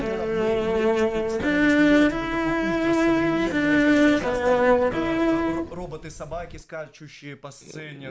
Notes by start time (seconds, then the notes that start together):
0.00 A3
1.43 D4
2.11 E4
3.51 D4
4.22 B3
4.92 E4